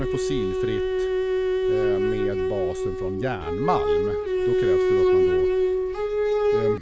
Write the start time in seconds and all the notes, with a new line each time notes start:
0.00 F#4
3.41 G#4
4.25 F#4
5.94 G#4